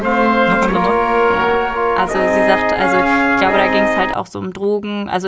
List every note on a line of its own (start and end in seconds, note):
0.00 0.69 A3
0.00 0.71 C4
0.00 0.70 C5
0.00 0.67 F5
0.67 2.09 A#3
0.67 1.37 F4
0.67 2.05 C#5
0.73 2.11 A#4
1.37 1.72 F#4
1.75 2.09 F4
2.07 2.78 C4
2.07 2.79 D#4
2.07 4.14 G#4
2.07 2.76 D#5
2.78 3.47 C#4
2.78 3.48 C#4
2.78 3.45 F5
3.45 4.14 C4
3.45 4.14 D#4
3.45 4.14 D#5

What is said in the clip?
Noch Und, schlimmer? Ja. Also sie sagt, also ich glaube, da ging es halt auch so um Drogen, also